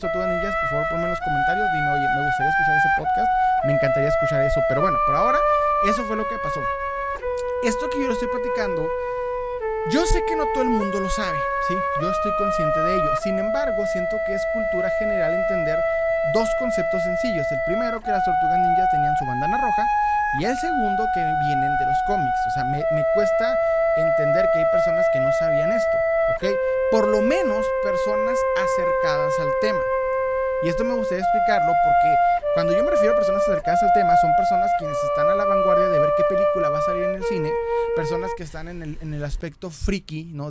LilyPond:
\new Staff \with { instrumentName = "flute" } { \time 4/4 \tempo 4 = 50 e''4 fis''4 g''8 fis''8 e''4 | d''4 cis''4 b'2 | a'4 cis''4 dis''4 e''4~ | e''2. fis''4 |
gis''4 fis''2 e''4~ | e''2 c''2~ | c''2 f''4 d''4 | f''4 d''2 ais'4 | }